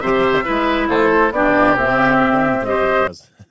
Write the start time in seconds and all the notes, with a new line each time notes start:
0.00 C3 G4 C5 E5
0.43 G#3 E4 B4
0.88 A3 A4 C5
1.31 B3 D4 G4 D5
1.75 C4 E5
2.65 G4 C5 D#5